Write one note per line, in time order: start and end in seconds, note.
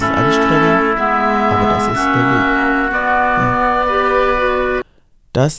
0.00 0.96 A3
0.00 0.94 C#4
0.00 1.92 E4
0.00 0.95 A4
0.96 1.95 G#3
0.96 1.94 B3
0.96 2.90 E5
1.94 2.91 A#3
1.94 2.90 C#4
1.94 3.86 F#4
2.90 3.86 B3
2.90 4.82 B3
2.90 4.82 D5
3.86 4.36 G4
3.86 4.82 B4
4.36 4.82 F#4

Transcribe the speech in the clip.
ist anstrengend, aber das ist der Weg. Ja. Das